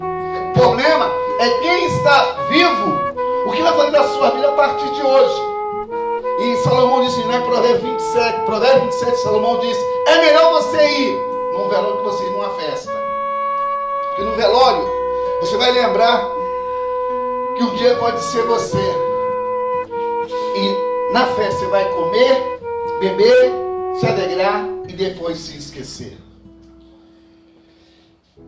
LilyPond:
\new Staff \with { instrumentName = "saxophone" } { \time 4/4 \tempo 4 = 77 fis'4 b'2 cis''4 | b'4 gis'2~ gis'8 ais'8 | b'2 a'4 b'4~ | b'1~ |
b'8 cis''2 b'4.~ | b'2. cis''4 | b'4. ais'8 b'2~ | b'4 ais'4 fis'2 | }